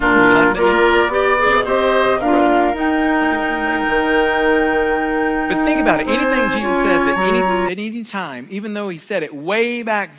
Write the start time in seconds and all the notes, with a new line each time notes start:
0.00 A#2 D4 F4 A#4
0.54 A#3 F4 A#4 D5
1.08 B3 G4 D5
1.38 G#4
1.64 C4 G4 C5 D#5
2.19 D4 F4 A#4 F5
2.74 D#4 G5
3.87 D#3
5.48 D#4
6.05 C4 C5 G#5
6.58 C#4 F4 C#5
7.15 F#3 F#4 A#5
7.46 F4